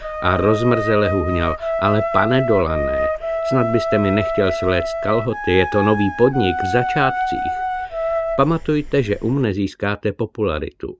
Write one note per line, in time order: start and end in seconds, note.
0.00 1.58 D#5
1.59 2.64 E5
2.64 3.17 D#5
3.19 5.28 E5
5.28 6.31 G#5
6.31 7.89 F#5
7.89 8.42 E5